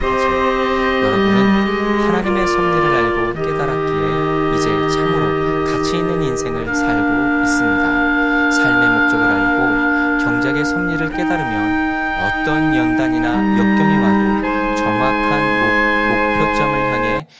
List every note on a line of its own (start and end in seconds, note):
0.00 1.12 C4
0.00 2.23 G4
0.00 1.10 C5
0.00 2.22 D#5
1.10 1.66 G3
1.10 14.42 A#4
1.66 2.22 G#3
2.23 3.34 A#3
2.23 3.34 F4
2.23 3.34 D5
3.34 6.65 D#3
3.34 6.67 G4
3.34 6.66 D#5
6.65 11.09 A#3
6.65 11.12 D4
6.65 11.10 F5
11.11 13.32 D#4
11.11 17.20 D#4
11.11 13.32 G5
13.32 14.44 G3
13.32 14.43 A#5
14.42 17.20 G#3
14.42 17.20 C5
14.42 17.20 G#5